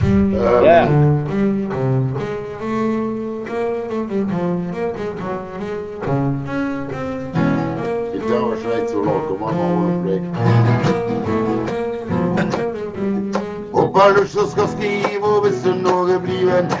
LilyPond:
\new Staff \with { instrumentName = "double bass" } { \time 4/4 \tempo 4 = 139 g4 fis4 d4 g4 | c4 gis4 a2 | ais4 a8 g8 f4 ais8 gis8 | fis4 gis4 cis4 cis'4 |
c'4 cis'4 ais4 a4 | ais4 dis4 f2 | ais,4 ais4 a4 ais4 | f4 ais8 gis8 g4 gis4 | }